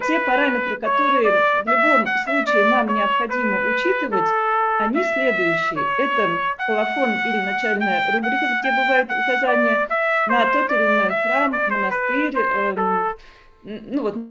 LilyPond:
\new Staff \with { instrumentName = "trumpet" } { \time 4/4 \tempo 4 = 146 b'2 cis''4 d''4 | e''4 fis''8 e''8 d''4 cis''4 | b'2 a'2 | e''2 cis''2 |
fis''2. g''4 | fis''4 g''4 fis''4 d''4 | e''4 c''4 d''4 e''4 | d''8 c''8 b'4 c''4 a'4 | }